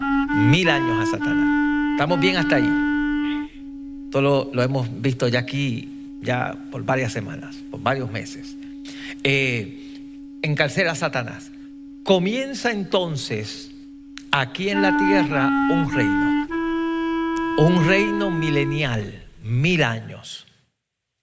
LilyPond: \new Staff \with { instrumentName = "clarinet" } { \time 4/4 \tempo 4 = 102 cis'8 d'8 e'4 d'4. cis'8 | d'2 cis'2~ | cis'1~ | cis'1~ |
cis'1~ | cis'1~ | cis'4 d'4 cis'4 d'4 | e'1 | }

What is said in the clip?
Mil años a Satanás. ¿Estamos bien hasta ahí? Esto lo, hemos visto ya aquí ya por varias semanas, por varios meses. Eh, encarcela a Satanás. Comienza entonces aquí en la tierra un reino, un reino milenial, mil años.